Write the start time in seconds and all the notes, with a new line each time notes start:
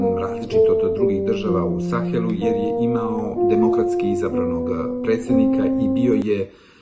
0.00 A#3
0.52 A3
0.97 G3
1.45 F3
2.41 A#3
3.35 F4
4.31 B3
5.29 C4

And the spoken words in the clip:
različit od drugih država u Sahelu jer je imao demokratski izabranog predsednika i bio je